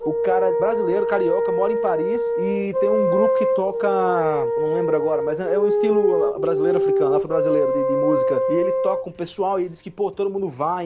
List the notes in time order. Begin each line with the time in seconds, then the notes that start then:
0.00 A#4
2.71 C5
3.63 A#4
5.43 G#4
6.35 G4
7.29 C5